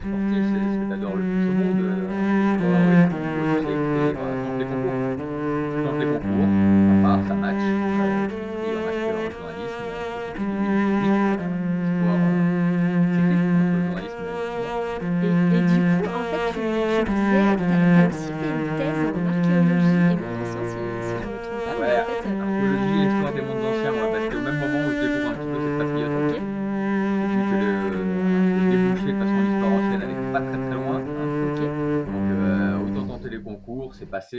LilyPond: \new Staff \with { instrumentName = "cello" } { \time 4/4 \tempo 4 = 58 g4 fis4 g8 f8 dis8 d8 | c4 d4 g,4 g4 | a4 ais4 g4 f4~ | f4. ais4 f4 ais8 |
a8 g8 f8 dis4 f4 ais,8~ | ais,8 ais4 g4 a4 d'8~ | d'8 d4 g4. fis4 | g4 c4 d4 g,4 | }